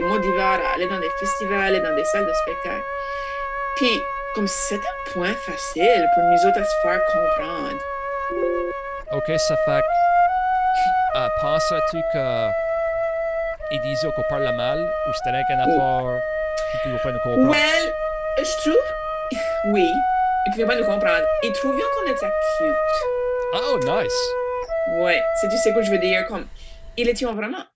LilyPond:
\new Staff \with { instrumentName = "flute" } { \time 4/4 \tempo 4 = 73 c''4 cis''4 dis''4 cis''4~ | cis''2. f''4 | dis''4 cis''2 dis''4 | f''8 fis''4 dis''4 e''4.~ |
e''8 dis''2 fis''4 dis''8~ | dis''2.~ dis''8 e''8 | fis''4 dis''4 cis''4 dis''4 | b'2 e''2 | }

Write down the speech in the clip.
mois d'hiver à aller dans des festivals, aller dans des salles de spectacle. Puis, comme c'est un point facile pour nous autres à se faire comprendre. OK, ça fait euh, penses-tu qu'ils disaient qu'on parle mal ou c'était un affaire qu'ils ne pouvaient pas nous comprendre? Well, je trouve, oui, ils ne pouvaient pas nous comprendre. Ils trouvaient qu'on était cute. Oh, nice. Ouais, c'est tu sais quoi je veux dire comme ils étaient vraiment